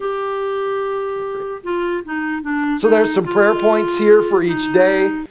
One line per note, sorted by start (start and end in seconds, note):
0.00 1.62 G4
1.63 2.03 F4
2.04 2.42 D#4
2.42 2.80 D4
2.80 3.20 D#4
3.23 4.45 F4
4.45 5.26 D#4